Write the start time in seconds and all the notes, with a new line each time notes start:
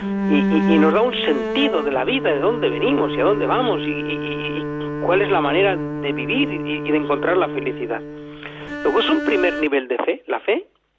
0.00 G3
0.95 A3
1.94 D3
8.67 D4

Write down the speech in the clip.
y, nos da un sentido de la vida, de dónde venimos y a dónde vamos y, cuál es la manera de vivir y, de encontrar la felicidad. Luego es un primer nivel de fe, la fe